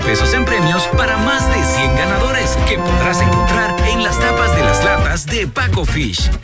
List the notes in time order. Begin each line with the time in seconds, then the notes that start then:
0.00 E4 G4 C5 G5
0.46 F4 A5
0.92 C4 E4 G5
2.75 F3 F4 A5
4.12 A#3 D5 F5
4.57 B3 D4 G5